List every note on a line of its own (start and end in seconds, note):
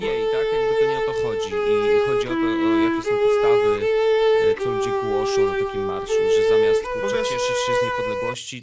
0.00 1.50 A4
1.50 2.26 G#4
2.29 3.04 E4
3.04 3.80 G#4
3.80 4.56 A4
4.58 6.08 G4
6.08 6.83 A4
6.83 8.34 B4